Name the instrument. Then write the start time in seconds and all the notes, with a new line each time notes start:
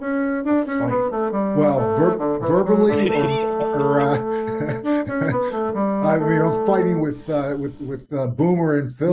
bassoon
0.00 C#4
0.44 D4
0.65 C#4
0.88 B3
1.10 A3
1.31 G3
1.75 A3
2.18 D3
2.40 E3
2.65 F#3
2.87 D3
3.07 A3
4.82 D4
5.08 C#4
5.30 B3
5.51 A3
5.74 G3
6.18 A3